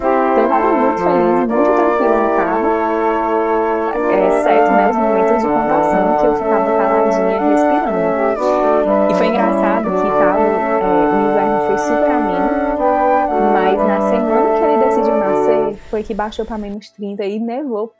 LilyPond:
<<
  \new Staff \with { instrumentName = "flute" } { \time 4/4 \tempo 4 = 122 c''2. d''4~ | d''4 cis''2. | d''8 e''8 f''4 e''4 fis''4~ | fis''4 e''2 fis''4 |
e''4 d''4 e''2 | d''4 e''4 fis''2~ | fis''2 g''4 fis''4 | e''2~ e''8 d''4. | }
  \new Staff \with { instrumentName = "saxophone" } { \time 4/4 g'4 a'2 f'4 | g'4 a'2. | f'8 g'8 a'2.~ | a'1~ |
a'8 g'8 fis'4 b'4 e'4 | fis'4 a'2.~ | a'2 b'4 fis'4 | b'4 a'2. | }
  \new Staff \with { instrumentName = "horn" } { \time 4/4 e'2 f'4 d'4 | e'1 | d'2 cis'4 d'4~ | d'4 cis'2 d'4 |
cis'4 d'2 cis'4 | d'4. cis'8 d'2~ | d'1~ | d'2 cis'4 fis'4 | }
  \new Staff \with { instrumentName = "bassoon" } { \time 4/4 c'4 a4 f4 ais4~ | ais4 a2. | ais4 a8 g8 a4 d8 e8 | fis8 d8 a2 d'4 |
a4 b8 a8 g8 fis8 g4 | fis8 d8 a4 d2 | d'4 cis'4 b4 a4 | g4 a2 d4 | }
>>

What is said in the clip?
Então eu tava muito feliz, muito tranquila no carro, exceto né, os momentos de contração que eu ficava caladinha, respirando. E foi engraçado que tava, é, o inverno foi super ameno, mas na semana que ele decidiu nascer, foi que baixou para menos 30 e nevou